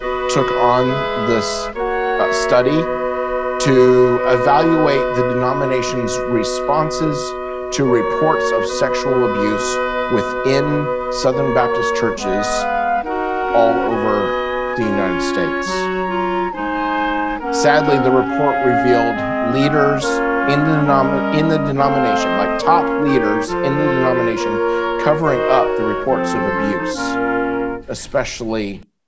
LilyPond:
<<
  \new Staff \with { instrumentName = "flute" } { \time 4/4 \tempo 4 = 69 dis''4 e''4 fis''8 e''8 dis''4~ | dis''1~ | dis''4 cis''4 dis''2~ | dis''4 cis''4 dis''8 f''8 fis''4 |
gis''2 ais''4 gis''4 | fis''4 f''4 dis''4 cis''4 | dis''4 f''8 dis''8 cis''4 c''4 | cis''4 dis''8 cis''8 c''4 ais'4 | }
  \new Staff \with { instrumentName = "oboe" } { \time 4/4 b'2 cis''4 b'4~ | b'1~ | b'4 cis''4 b'2~ | b'4 cis''4 b'4 ais'4 |
dis''4 cis''2 c''4 | ais'4 gis'4. fis'8 f'4 | ais'4 c''4 f'8 g'8 a'4 | ais'4 c''8 ais'8 a'4 f'4 | }
  \new Staff \with { instrumentName = "clarinet" } { \time 4/4 fis'4 gis'4 fis'2~ | fis'1~ | fis'1~ | fis'2 b4 fis'4~ |
fis'4 f'4 fis'8 f'8 dis'4 | cis'2 c'4 cis'4~ | cis'4 c'4 cis'8 dis'8 f'4~ | f'4 fis'4 c'8 cis'16 dis'16 cis'4 | }
  \new Staff \with { instrumentName = "bassoon" } { \time 4/4 b4 gis4 ais4 b4~ | b1~ | b4 ais4 b4 b,4 | b4 ais4 gis4 dis'8 cis'8 |
b4 cis'4 fis4 gis4 | ais8 c'8 cis'4 gis4 ais8 gis8 | g4 a4 ais4 f4 | ais4 dis4 f4 ais,4 | }
>>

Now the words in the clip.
took on this uh, study to evaluate the denomination's responses to reports of sexual abuse within Southern Baptist churches all over the United States. Sadly, the report revealed leaders in the, denom- in the denomination, like top leaders in the denomination, covering up the reports of abuse, especially